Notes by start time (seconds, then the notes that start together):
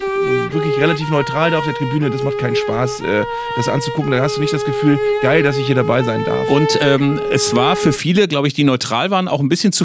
0.00 G4
0.50 G#4
1.00 A#4
2.00 G#4
3.00 A#4
4.00 G#4
5.97 A4
7.00 G#4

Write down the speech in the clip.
wirklich relativ neutral da auf der Tribüne. Das macht keinen Spaß, äh, das anzugucken. Da hast du nicht das Gefühl, geil, dass ich hier dabei sein darf. Und ähm, es war für viele, glaube ich, die neutral waren, auch ein bisschen zu